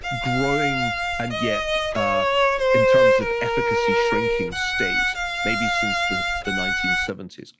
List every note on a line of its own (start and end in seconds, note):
0.03 1.30 F5
1.30 1.94 D#5
1.95 2.58 C#5
2.58 3.20 C5
3.20 4.49 A#4
4.52 5.14 F#5
5.14 6.43 F5
6.44 7.09 F#5